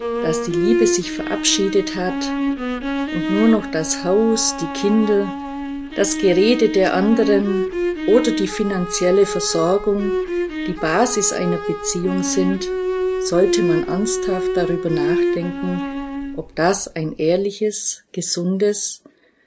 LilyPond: \new Staff \with { instrumentName = "viola" } { \time 4/4 \tempo 4 = 117 ais4 f'4 dis'2 | cis'4 b8 cis'8 dis'4 cis'4~ | cis'2.~ cis'8 dis'8~ | dis'4. cis'4 fis'8 f'8 dis'8~ |
dis'8 gis'2. fis'8 | f'8 dis'8 gis'2~ gis'8 cis'8~ | cis'8 fis'4. f'4 fis'4~ | fis'4 f'4 cis'2 | }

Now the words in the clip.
dass die Liebe sich verabschiedet hat und nur noch das Haus, die Kinder, das Gerede der anderen oder die finanzielle Versorgung die Basis einer Beziehung sind, sollte man ernsthaft darüber nachdenken, ob das ein ehrliches, gesundes